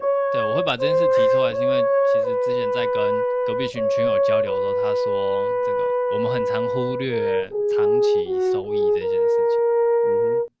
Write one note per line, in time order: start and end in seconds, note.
0.00 0.72 C#5
0.78 1.51 C5
1.51 2.23 C#5
2.23 3.73 B4
3.74 4.46 C#5
4.46 7.08 B4
7.08 7.46 A#4
7.50 8.25 G#4
8.25 8.62 F#4
8.63 9.00 G#4
9.00 10.48 A#4